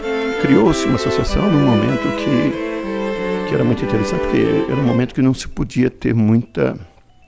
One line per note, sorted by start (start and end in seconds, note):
0.00 0.31 A3
0.00 0.33 C4
0.00 0.63 A4
0.00 0.64 F5
0.34 0.65 B3
0.34 0.65 D4
0.64 1.27 C4
0.64 0.96 E4
0.64 0.95 G4
0.64 1.27 E5
0.96 1.27 F#4
0.96 1.25 A4
1.25 1.89 G3
1.25 1.57 G4
1.25 2.82 B4
1.25 1.88 D5
1.57 1.88 F4
1.88 2.53 G#3
1.88 3.12 E4
1.88 2.18 E5
2.18 2.49 D5
2.51 2.83 A3
2.51 3.76 C5
2.83 3.14 G3
2.83 3.76 A4
3.15 3.47 F#3
3.15 4.39 D4
3.47 3.76 D3
3.76 4.08 G3
3.76 5.01 G4
3.76 4.37 B4
4.09 4.40 A3
4.37 4.72 C4
4.37 4.70 E4
4.37 4.68 A4
4.69 5.03 A3
4.69 5.02 C4
4.69 4.85 B4
4.86 5.02 C5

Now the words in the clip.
criou-se uma associação num momento que que era muito interessante porque era um momento que não se podia ter muita